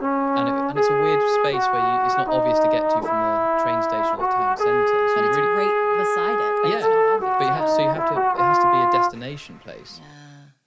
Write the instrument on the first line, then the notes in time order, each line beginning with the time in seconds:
trombone
0.00 C#4
0.75 G#4
1.52 F#4
2.26 D#4
3.04 E4
4.19 F#4
4.58 G#4
6.81 A4
7.20 F#4
7.58 D#4
7.97 E4
8.15 F#4
8.37 F4